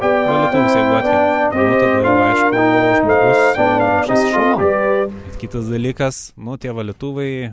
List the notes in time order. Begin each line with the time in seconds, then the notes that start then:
0.00 B3 G4 D5 G5
0.27 F4
0.51 C4 E4 C5
1.00 B3 D4 D5
1.51 C4 G4 C5 D#5
2.02 D4 F4 F5
2.28 A#4
2.51 D#4 G5
3.05 A3 C5 F5
3.54 B3 D4 D5 G5
3.79 F5
4.06 C4 D#4 G4 D#5
4.32 F4 A4
4.57 G3 G4 B4 D5